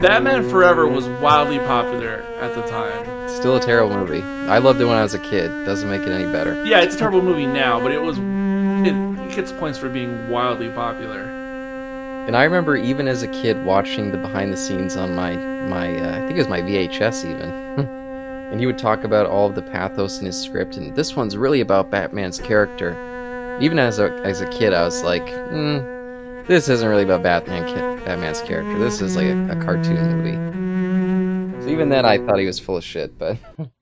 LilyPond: \new Staff \with { instrumentName = "cello" } { \time 4/4 \tempo 4 = 59 b,4 b4 ais4 b4 | cis'4 d'2 b4 | g4 c'2.~ | c'1~ |
c'1~ | c'2 b2~ | b2 ais4 b8 ais8 | gis8 fis8 e4 fis4 b,4 | }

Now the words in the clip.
Batman Forever was wildly popular at the time. still a terrible movie. I loved it when I was a kid. Doesn't make it any better. Yeah, it's a terrible movie now, but it was it, it gets points for being wildly popular. And I remember even as a kid watching the behind the scenes on my my uh, I think it was my VHS even. and he would talk about all of the pathos in his script and this one's really about Batman's character. And even as a as a kid I was like, mm, this isn't really about Batman Batman's character. This is like a, a cartoon movie. So even then I thought he was full of shit, but